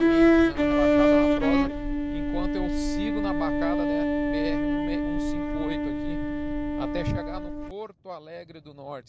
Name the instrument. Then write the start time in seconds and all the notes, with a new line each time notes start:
viola
0.00 E4
0.57 D4
1.40 C#4
1.68 D4